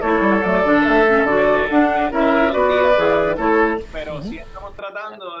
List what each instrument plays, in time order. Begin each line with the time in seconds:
0.00 bassoon A3, clarinet E4, oboe A4, flute C#5
0.20 bassoon G3
0.42 bassoon F#3, clarinet A3, flute D5
0.64 bassoon D3, clarinet D4
0.87 bassoon A3, flute E5
1.07 clarinet C#4
1.23 bassoon D3, clarinet F#4, flute D5
1.69 clarinet D4, bassoon D4, flute F#5
2.10 bassoon C#4, clarinet E4, oboe A#4, flute E5
2.50 bassoon B3, clarinet F#4, oboe B4, flute D5
2.96 bassoon E3, clarinet G#4
3.36 bassoon A3, clarinet E4, oboe A4, flute C#5